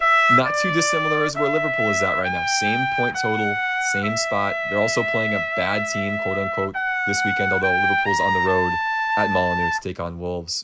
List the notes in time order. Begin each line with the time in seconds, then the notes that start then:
0.00 E5
0.44 D5
1.35 E5
2.24 G5
3.14 F#5
4.03 E5
6.73 F#5
7.62 G5
8.05 A#5
8.48 A5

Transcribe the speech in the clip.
not too dissimilar as where Liverpool is at right now. Same point total, same spot. They're also playing a bad team, quote unquote, this weekend, although Liverpool's on the road at Molineux to take on Wolves.